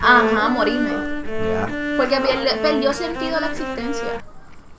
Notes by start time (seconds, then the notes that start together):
0.01 A3
0.39 D4
1.25 A3
1.69 D4
2.09 C4
2.32 A#3
2.47 A3
2.94 A#3
3.14 C4
3.33 D4
3.59 C4
3.78 A#3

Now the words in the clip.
Ajá, morirme. Ya. Porque perdió sentido la existencia.